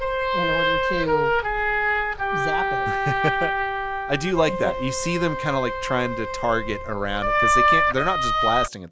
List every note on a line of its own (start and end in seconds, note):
0.00 1.07 C5
1.07 1.43 A#4
1.43 2.15 G#4
2.18 4.34 G4
4.34 7.20 C5
7.20 7.93 D5
7.96 8.68 D#5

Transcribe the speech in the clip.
in order to zap it. I do like that. You see them kind of like trying to target around it because they can't. They're not just blasting it.